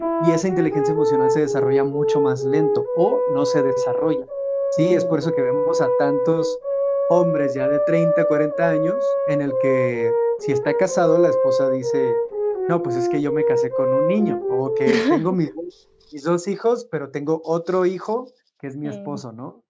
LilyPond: \new Staff \with { instrumentName = "horn" } { \time 4/4 \tempo 4 = 127 e'4 fis'8 gis'8 a'4 gis'4 | a'4 gis'4 b'2~ | b'4 cis''2 b'4~ | b'2 cis''2 |
d''2 cis''2 | c''4 ais'4 gis'8 ais'8 c''4~ | c''4 ais'4 gis'8 fis'8 f'4 | ais'4 c''4 f'8 g'8 a'4 | }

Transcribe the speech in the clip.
y esa inteligencia emocional se desarrolla mucho más lento o no se desarrolla. Sí, es por eso que vemos a tantos hombres ya de 30, 40 años en el que si está casado la esposa dice, no, pues es que yo me casé con un niño o que tengo mis, dos hijos, pero tengo otro hijo que es mi esposo, ¿no?